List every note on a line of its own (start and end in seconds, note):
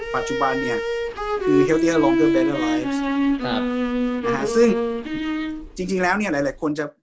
0.00 1.12 A#4
1.16 1.40 G#4
1.40 1.68 F#4
1.69 2.53 E4
2.53 2.81 D#4
2.82 3.38 C#4
3.39 4.23 B3
4.23 4.37 A#3
4.38 4.46 G#3
4.46 5.02 A#3
5.05 5.61 D#4